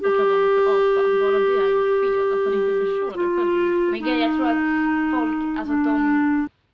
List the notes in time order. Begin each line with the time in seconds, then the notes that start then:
0.00 G4
3.14 F4
3.98 D#4
5.64 D4